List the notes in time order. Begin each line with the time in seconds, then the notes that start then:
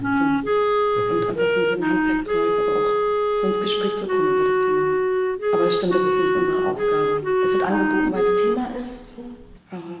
0.00 C#4
0.43 G#4
1.34 A#4
1.78 D#4
2.25 G#4
4.05 F#4
5.38 G#4
5.88 F#4
6.75 G#4
7.22 F#4
7.67 D#4
8.12 G#4